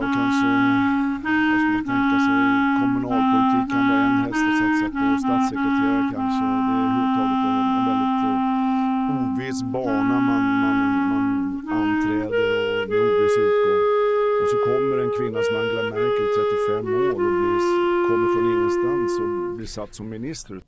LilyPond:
\new Staff \with { instrumentName = "clarinet" } { \time 4/4 \tempo 4 = 98 cis'2 dis'4 cis'4~ | cis'4 c'4 cis'4 dis'4 | cis'8 c'8 cis'4 c'2~ | c'1 |
cis'2. dis'4 | ais'4 gis'2.~ | gis'4 ais'4 gis'4. fis'8 | f'1 | }